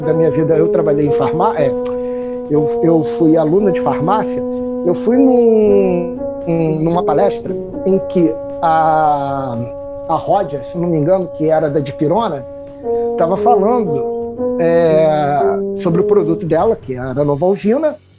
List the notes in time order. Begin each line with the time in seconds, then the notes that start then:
0.01 B3
0.51 G#3
1.05 A#3
1.56 B3
2.53 A#3
3.59 B3
5.13 A#3
5.66 B3
6.16 C#4
6.66 F#3
6.92 G#3
7.17 A#3
7.46 F#3
7.72 C#4
12.83 A#3
13.34 G#3
13.85 A#3
14.37 B3
14.88 F#3
15.38 G3
15.90 G#3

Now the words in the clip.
da minha vida eu trabalhei em farmácia, é, eu, eu fui aluno de farmácia, eu fui num, numa palestra em que a, a Rodia, se não me engano, que era da Dipirona, estava falando é, sobre o produto dela, que era a Novalgina,